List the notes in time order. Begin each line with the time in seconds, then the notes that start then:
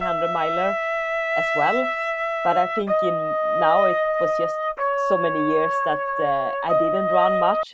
0.00 E5
2.87 D#5
4.77 C#5
6.68 D#5